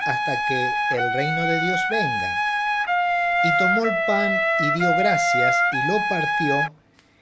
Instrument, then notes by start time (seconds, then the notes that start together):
trumpet
0.00 G#5
0.97 F#5
1.90 G#5
2.87 F5
3.83 E5
4.79 F5
5.72 G#5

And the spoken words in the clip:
hasta que el reino de Dios venga. Y tomó el pan y dio gracias y lo partió